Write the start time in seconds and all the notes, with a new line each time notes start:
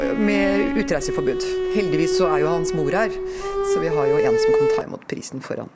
0.00 C#4
0.99 F#4
3.40 G4
3.87 A4